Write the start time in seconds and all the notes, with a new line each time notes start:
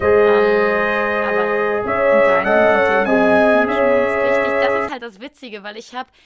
0.00 G#3 G#4 C5 D#5
1.84 C#4 C#5 E5
2.44 A4 D#5 F#5
2.74 C#5
3.05 C4 G#4 D#5 G#5
3.66 C#4 C#5 E5